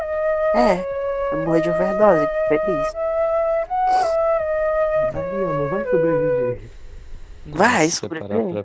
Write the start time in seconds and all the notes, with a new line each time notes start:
0.00 D#5
0.74 C#5
1.45 D#5
2.92 E5
3.67 F#5
4.02 E5
4.38 D#5
5.13 C#5
5.84 B4